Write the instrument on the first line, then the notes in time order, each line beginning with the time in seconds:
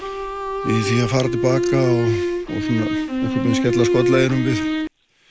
viola
0.00 G4
1.22 F4
2.48 D#4
3.08 C4
3.65 F4
4.31 D#4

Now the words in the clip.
í því að fara tilbaka og, og svona einhvern veginn skella skolleginum við